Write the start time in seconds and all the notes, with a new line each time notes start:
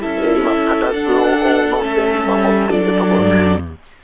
0.00 C#4 E4 A4 E5
0.91 D4 F#5
1.80 A3 C#4 E5
2.25 G3
2.69 F#3 D4 D5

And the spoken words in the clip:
えー今、固唾を飲んで見守っているところです。うん